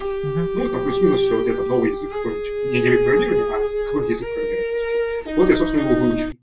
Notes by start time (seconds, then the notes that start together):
0.00 G4
2.10 G#4
4.21 A#4
5.26 D#4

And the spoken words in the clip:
Мгм. Ну, там плюс-минус все, вот я там новый язык какой-нибудь, не язык программирования, а какой-нибудь язык программирования изучить. Вот я, собственно, его выучил.